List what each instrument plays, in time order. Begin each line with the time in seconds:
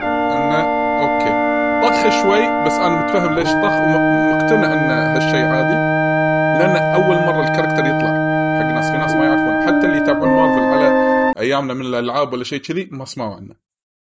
0.00 tuba A#3, trombone D4, horn A#4, trumpet F5
3.39 tuba D#3, trombone D#4, trumpet G5
9.09 tuba D#4
9.63 tuba D4
10.20 tuba C4, horn C5, trumpet A5